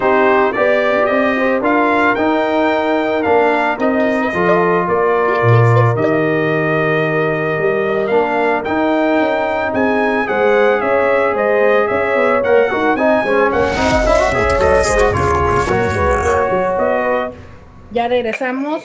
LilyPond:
<<
  \new Staff \with { instrumentName = "trumpet" } { \time 4/4 \tempo 4 = 111 c''4 d''4 dis''4 f''4 | g''2 f''4 dis''4~ | dis''4 d''2 dis''4~ | dis''2. f''4 |
g''2 gis''4 fis''4 | e''4 dis''4 e''4 fis''4 | gis''4 fis''4 e''4 dis''4 | cis''2. dis''4 | }
  \new Staff \with { instrumentName = "horn" } { \time 4/4 g'4 d''4. c''8 ais'4~ | ais'1 | a'4 ais'2.~ | ais'1~ |
ais'2 gis'4 c''4 | cis''4 c''4 cis''4. ais'8 | dis''8 c''8 cis''8 dis''4 cis''4 c''8 | gis'4 ais'8 b'8 cis''4. b'8 | }
  \new Staff \with { instrumentName = "trombone" } { \time 4/4 dis'4 g'2 f'4 | dis'2 d'4 dis'4 | f'2. g'4~ | g'2. d'4 |
dis'2. gis'4~ | gis'2. ais'8 fis'8 | dis'8 cis'4 dis'8 e'16 fis'16 gis'8 a'8 gis'16 fis'16 | f'4 fis'2. | }
  \new Staff \with { instrumentName = "tuba" } { \time 4/4 c'4 b4 c'4 d'4 | dis'2 ais4 c'4 | f4 ais4 ais,4 dis4~ | dis2 g4 ais4 |
dis'4 cis'4 c'4 gis4 | cis'4 gis4 cis'8 b8 ais8 dis'8 | c'8 gis8 ais8 c'8 cis'4 fis8 gis8 | cis4 fis8 gis8 ais8 fis8 b4 | }
>>